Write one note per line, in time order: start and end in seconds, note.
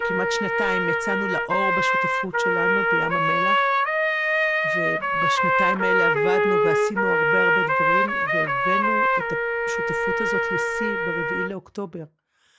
0.00 1.49 A#4
1.49 2.26 C5
2.33 3.09 A#4
3.09 3.85 C#5
3.85 5.00 D#5
5.01 5.36 C#5
5.36 5.75 C5
5.79 6.15 A#4
6.15 6.92 G#4
6.96 7.68 A#4
7.68 8.07 C5
8.07 8.26 C#5
8.26 8.45 D#5
8.47 8.82 C#5
8.82 9.20 C5
9.20 11.50 A#4